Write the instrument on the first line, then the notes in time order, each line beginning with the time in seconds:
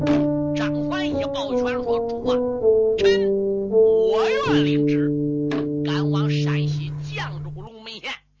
tuba
0.00 D4
1.12 C#4
1.49 B3
1.85 A#3
2.24 B3
2.61 A3
2.99 G3
3.70 A3
4.45 D3